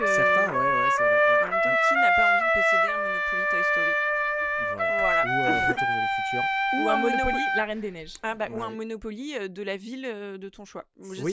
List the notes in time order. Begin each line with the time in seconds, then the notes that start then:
0.00 D5
0.52 C#5
0.97 D5
1.50 E5
1.95 F5
2.40 E5
2.87 D5
4.78 E5
5.26 F#5
5.76 G5